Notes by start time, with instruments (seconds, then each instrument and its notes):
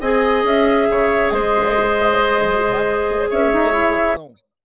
0.00 bassoon C4, clarinet G#4, oboe D#5, flute G#5
0.43 bassoon C#4, flute E5
0.89 bassoon C#3, oboe C#5
1.30 bassoon G#3, oboe C5, flute D#5
3.30 bassoon C#4, oboe C#5, flute E5
3.53 bassoon D#4
3.72 bassoon E4